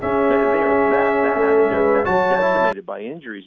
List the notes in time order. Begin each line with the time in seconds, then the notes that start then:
0.00 C#4 G#4 E5
1.35 A3 A4
1.71 G#3 B4
2.04 F#3 F#4 C#5 A5
2.41 E4